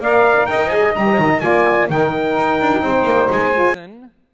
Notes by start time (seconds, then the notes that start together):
0.00 A#3 A#4 D5 F5
0.46 D#4 D#5 G5
0.68 G#4 G#5
0.94 G3 G4 A#5
1.17 D#3 D#4
1.40 A#3 F4 D5 G#5
1.89 D#3 D#4 A#4 G5
2.36 D#4
2.61 D4
2.81 C4 C5
3.05 A#3
3.30 G#3 G#5
3.53 F4